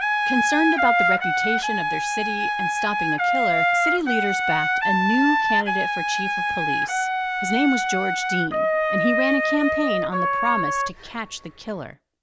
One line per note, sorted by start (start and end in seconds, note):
0.00 0.77 G#5
0.77 1.18 F5
1.20 1.61 F#5
1.61 3.18 G#5
3.18 3.99 F5
4.05 4.81 F#5
4.81 5.62 A5
5.66 6.87 G#5
6.88 8.50 F#5
8.51 10.11 D#5
10.11 10.92 C#5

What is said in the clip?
Concerned about the reputation of their city and stopping a killer, city leaders backed a new candidate for chief of police. His name was George Dean, and he ran a campaign on the promise to catch the killer.